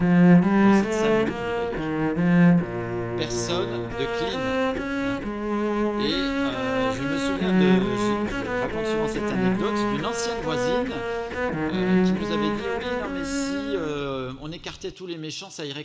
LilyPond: \new Staff \with { instrumentName = "cello" } { \time 4/4 \tempo 4 = 138 f4 g4 a4 ais4 | dis4 f4 ais,2~ | ais,4 ais4 c'4 cis'4 | gis2 cis'4 c'4 |
cis'4 fis4 gis4 cis'8 b8 | a4 gis8 fis8 gis4 ais4 | b4 ais4 b8 dis8 fis4 | gis4 ais8 b8 cis'2 | }